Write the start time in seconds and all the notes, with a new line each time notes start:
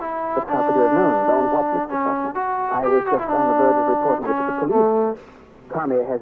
0.00 E4
0.48 D4
1.88 C#4
2.34 F#4
2.83 G4
3.06 F#4
3.18 E4
3.27 D4
4.25 C#4
4.69 A3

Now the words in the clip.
But how could you have known? Known what, Mr. Putnam? I was just on the verge of reporting it to the police. Tommy has